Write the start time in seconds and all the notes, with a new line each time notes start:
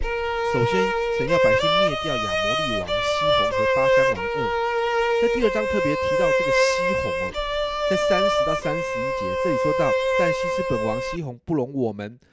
0.02 A#4
1.27 C5
1.59 D5
1.88 D#5
2.87 D5
3.50 C5
4.15 A#4
5.40 C5
7.34 D5
8.62 C5